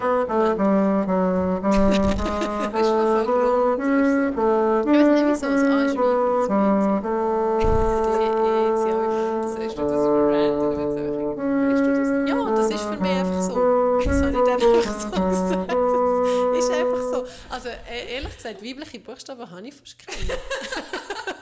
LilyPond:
\new Staff \with { instrumentName = "bassoon" } { \time 4/4 \tempo 4 = 111 b8 a8 g4 fis4 g4 | gis4 a4 b4 cis'4 | a4 d'4 cis'4 b4 | g4 a2.~ |
a2 d2~ | d4 cis'2 a8 gis8 | fis4 b4 cis'8 b8 ais8 gis8 | fis4 b2. | }